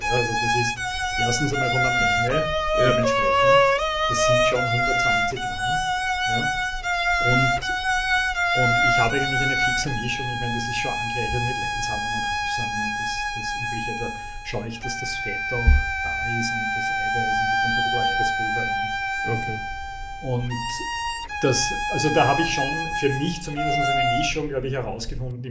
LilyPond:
\new Staff \with { instrumentName = "violin" } { \time 4/4 \tempo 4 = 79 gis''4 fis''4 f''4 dis''4 | cis''4 dis''4 f''4 fis''4~ | fis''4 f''4 fis''4 f''4 | fis''4 gis''2.~ |
gis''2.~ gis''8 g''8~ | g''1~ | g''2. ais''4 | gis''2. f''4 | }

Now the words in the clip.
Ja, also das ist erstens einmal von der Menge ja. dementsprechend. Das sind schon 120 Gramm. Ja. Und, und ich habe eigentlich eine fixe Mischung. Ich meine, das ist schon angereichert mit Leinsamen und Hanfsamen und das, das Übliche. Da schaue ich, dass das Fett auch da ist und das Eiweiß und da kommt ein bisschen Eiweißpulver rein. Okay. Und das, also da habe ich schon für mich zumindest eine Mischung, glaube ich, herausgefunden, die